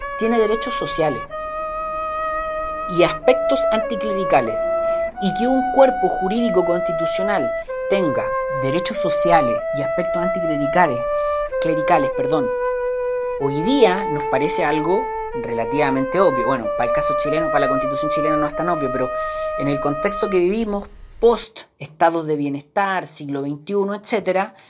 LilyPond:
\new Staff \with { instrumentName = "flute" } { \time 4/4 \tempo 4 = 94 cis''2 dis''2~ | dis''4 e''4 cis''4 e''4 | fis''2 e''2 | c''2 d''4 e''4~ |
e''4 d''4 c''4 b'4~ | b'4 a'2. | ais'4 c''4 d''4 dis''4 | d''4 dis''2. | }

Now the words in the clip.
tiene derechos sociales y aspectos anticlericales. Y que un cuerpo jurídico constitucional tenga derechos sociales y aspectos anticlericales, clericales, perdón, hoy día nos parece algo relativamente obvio. Bueno, para el caso chileno, para la constitución chilena no es tan obvio, pero en el contexto que vivimos, post estados de bienestar, siglo XXI, etcétera,